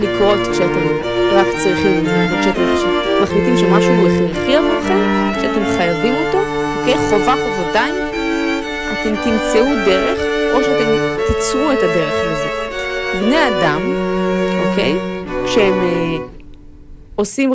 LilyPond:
<<
  \new Staff \with { instrumentName = "violin" } { \time 4/4 \tempo 4 = 118 d''4 ais'4 d''4 g''4 | f''4 dis''8 d''4 c''4.~ | c''8 d''4 e''4. f''4~ | f''8 fis''2.~ fis''8 |
g''4 fis''4 g''2 | fis''2 e''2~ | e''4 fis''4 d''4 cis''4~ | cis''2 b'2 | }
  \new Staff \with { instrumentName = "violin" } { \time 4/4 f'2 ais'2 | a'8 ais'8 f'4 g'8 a'4.~ | a'8 f'4 ais'4 a'4.~ | a'1~ |
a'2 d''4 e''4 | d''2 cis''2~ | cis''2~ cis''8 b'8 ais'4~ | ais'2 fis'2 | }
  \new Staff \with { instrumentName = "viola" } { \time 4/4 ais2 f'4 dis'4~ | dis'8 d'8 c'8 d'8 e'8 f'4.~ | f'8 d'2 cis'4 d'8~ | d'1 |
e'4 d'2 a'4~ | a'1~ | a'8 gis'8 fis'2.~ | fis'2 d'2 | }
  \new Staff \with { instrumentName = "cello" } { \time 4/4 ais,4 d4 ais,4 dis4 | f8 g8 a8 ais4 f4.~ | f8 ais8 a8 g4 a4 d8~ | d2. d'4 |
cis'4 d'4 b4 cis'4 | d'4 d4 a2~ | a4 ais4 b4 fis4~ | fis2 b,2 | }
>>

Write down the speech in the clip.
לקרות כשאתם רק צריכים את זה, אבל כשאתם מחליטים שמשהו הוא הכרחי עבורכם, שאתם חייבים אותו, אוקיי? חובה חובותיים, אתם תמצאו דרך, או שאתם תיצרו את הדרך לזה. בני אדם, אוקיי? כשהם אה, עושים